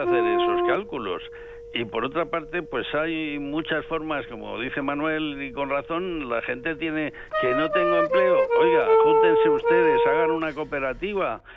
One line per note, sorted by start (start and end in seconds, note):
0.00 0.76 F4
0.76 7.30 A#4
7.31 7.70 D#5
7.70 8.08 D5
8.09 8.47 C5
8.47 8.84 A#4
8.84 9.60 A4
9.62 10.39 A#4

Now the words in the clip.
hacer esos cálculos. Y por otra parte, pues hay muchas formas, como dice Manuel, y con razón, la gente tiene que no tengo empleo. Oiga, júntense ustedes, hagan una cooperativa